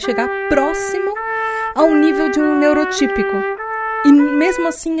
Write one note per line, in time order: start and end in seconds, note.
0.02 1.14 G4
1.14 1.74 A4
1.79 2.38 G4
2.38 2.97 F#4
2.97 3.56 G4
3.58 4.17 A4
4.17 4.76 B4